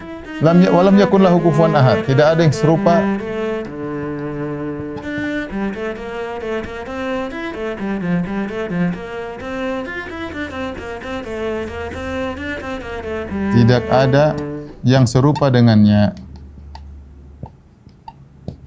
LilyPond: \new Staff \with { instrumentName = "cello" } { \time 4/4 \tempo 4 = 131 e'8 dis'8 cis'4 b8 a8 gis4 | a8 ais8 b8 a8 g4 a4 | d2. d'4 | g8 a8 ais4 a8 ais8 c'4 |
e'8 a8 g8 f8 g8 a8 f8 ais8~ | ais8 c'4 f'8 e'8 d'8 c'8 ais8 | c'8 a4 ais8 c'4 d'8 c'8 | ais8 a8 g4 a4 d4 | }